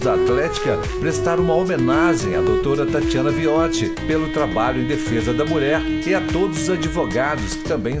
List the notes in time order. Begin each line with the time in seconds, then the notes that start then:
0.00 F#4
0.42 G#4
0.89 F#4
1.75 E4
2.20 F#4
2.65 E4
3.96 D#4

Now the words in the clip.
da Atlética prestaram uma homenagem à doutora Tatiana Viotti pelo trabalho em defesa da mulher e a todos os advogados que também